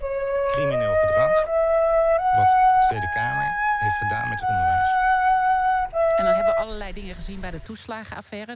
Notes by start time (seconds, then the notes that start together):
0.00 C#5
0.70 D#5
1.45 E5
2.18 F#5
2.94 G#5
4.40 F#5
5.92 E5